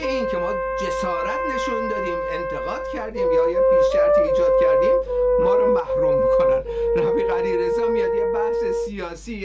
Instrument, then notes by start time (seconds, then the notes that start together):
horn
0.00 C5
3.14 B4
3.53 C5
3.90 D5
4.26 C5
5.06 B4
5.86 C5
6.65 A#4